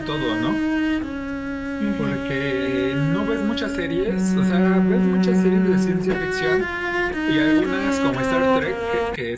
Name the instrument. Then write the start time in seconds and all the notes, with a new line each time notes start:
cello
0.00 D#4
1.02 C#4
4.06 F#3
6.13 F#4
6.60 F4
7.13 D#4
7.65 C#4
8.14 C4
8.62 A#3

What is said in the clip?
todo, ¿no? Porque no ves muchas series, o sea, ves muchas series de ciencia ficción y algunas como Star Trek que,